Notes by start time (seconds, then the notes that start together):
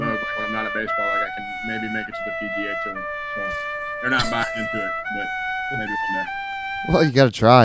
0.00 D5
0.86 E5
1.25 F#5
2.11 E5
2.94 D5
4.21 E5
5.04 F#5
5.86 A5
6.26 G5